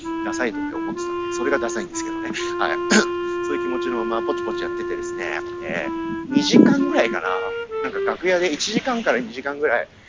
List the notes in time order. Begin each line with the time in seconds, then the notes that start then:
0.00 E4
0.48 D4
0.71 E4
0.93 F4
1.89 E4
2.35 F4
5.79 E4
6.27 D4
6.51 E4
6.75 F4
7.20 A#4
7.68 A4
7.91 G4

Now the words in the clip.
ダサいと思ってたんで、それがダサいんですけどね。はい そういう気持ちのままポチポチやっててですね、えー、2時間ぐらいかな、なんか楽屋で1時間から2時間ぐらい、